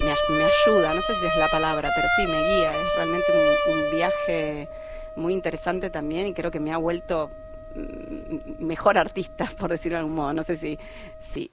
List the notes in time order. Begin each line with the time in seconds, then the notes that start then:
0.00 D5
0.88 D#5
1.84 F5
2.24 D#5
2.72 D5
4.54 D#5